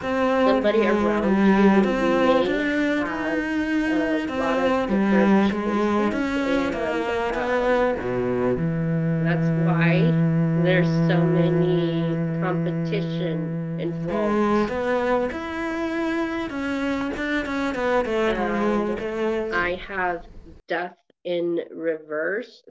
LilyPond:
\new Staff \with { instrumentName = "cello" } { \time 4/4 \tempo 4 = 98 c'4 gis4 g4 c'4 | d'4 dis'2 c'4 | g4 gis4 cis'4 ais4 | b4 b,4 e2~ |
e1~ | e2. gis4 | b4 e'2 cis'4 | d'8 cis'8 b8 a8 gis4 a4 | }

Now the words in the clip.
somebody around you may have a lot of different choices, and um, that's why there's so many competition involved. And I have death in reverse.